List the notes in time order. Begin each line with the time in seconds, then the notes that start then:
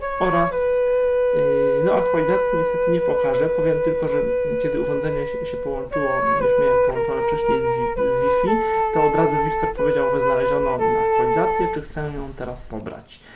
0.00 C#5
0.51 B4
5.91 C#5
6.40 B4
6.94 A#4
7.96 B4
8.46 A4
9.76 B4
10.78 A4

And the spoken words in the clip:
oraz no, aktualizacji niestety nie pokażę. Powiem tylko, że kiedy urządzenie się połączyło, już miałem połączone wcześniej z, Wi z Wi-Fi, to od razu Wiktor powiedział, że znaleziono aktualizację, czy chcę ją teraz pobrać.